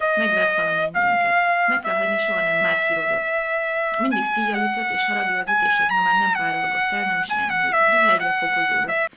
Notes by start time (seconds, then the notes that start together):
0.00 D#5
0.94 F5
1.83 E5
4.11 G#5
4.54 F#5
5.46 G#5
5.89 A#5
6.35 F#5
7.29 G#5
7.50 F#5
7.73 E5
8.19 F#5
8.88 E5